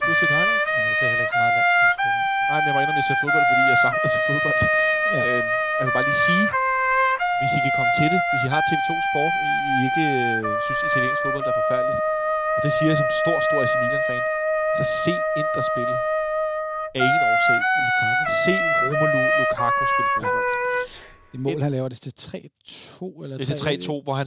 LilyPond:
\new Staff \with { instrumentName = "trumpet" } { \time 4/4 \tempo 4 = 92 d''4 dis''4 f''4 g''4~ | g''4 f''4 dis''2~ | dis''4 d''4 c''4 f''4~ | f''4 g''2. |
d''4. dis''2~ dis''8~ | dis''1~ | dis''2 f''4 fis''4 | e''4 dis''4 cis''4 b'4 | }